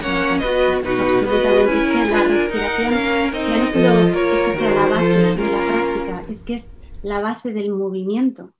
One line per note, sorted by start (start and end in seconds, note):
0.00 0.41 A#3
0.00 0.43 C#4
0.00 0.39 C#5
0.00 0.38 F#5
0.38 0.83 B3
0.38 0.83 F#4
0.38 0.81 B4
0.38 0.79 D#5
0.83 1.24 B2
0.83 1.24 D#4
0.83 1.24 F#4
0.83 1.25 B4
1.24 1.64 B3
1.24 1.68 F#4
1.24 1.86 B4
1.24 1.66 D#5
1.64 2.05 C#4
1.64 2.08 E4
1.64 2.49 G#5
1.86 2.07 A#4
2.08 2.50 D4
2.08 2.48 F4
2.08 2.30 B4
2.30 3.71 A#4
2.48 2.90 D#4
2.48 2.91 D#4
2.48 2.89 F#5
2.89 3.32 A#3
2.89 3.32 C#4
2.89 3.31 F5
3.32 3.73 C4
3.32 3.73 D#4
3.32 4.14 D#5
3.71 4.13 F3
3.71 4.56 F4
3.71 4.12 A4
4.12 4.53 A#3
4.12 4.95 A#4
4.12 4.55 C#5
4.53 4.94 D#3
4.53 4.97 F#4
4.53 5.37 C5
4.94 5.36 F3
4.94 5.18 F4
4.94 5.38 A4
5.18 5.36 D#4
5.36 6.22 A#3
5.36 6.19 C#4
5.36 6.21 F4
5.36 6.19 A#4